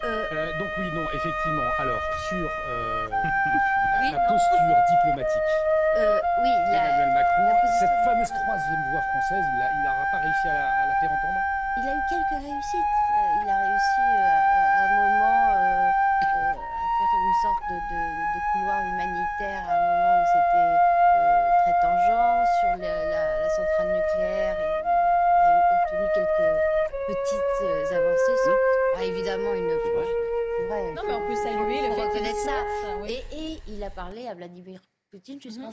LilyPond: \new Staff \with { instrumentName = "flute" } { \time 4/4 \tempo 4 = 58 dis''2. g''4 | f''4 dis''4 f''2 | g''1 | gis''4 g''2. |
ais''4 gis''2 f''4~ | f''2 dis''2 | f''4 dis''4 cis''4 c''4 | ais'2 gis'2 | }